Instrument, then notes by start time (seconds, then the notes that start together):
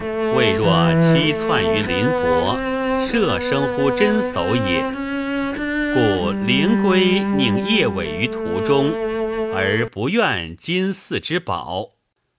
cello
0.00 A3
0.63 E3
1.22 A3
1.86 B3
2.47 C4
3.10 B3
4.34 C4
4.93 C#4
5.56 D4
6.19 G3
8.03 A3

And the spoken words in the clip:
未若七窜于林伯，射生乎真叟也。”故灵龟宁夜尾于途中，而不愿金寺之宝，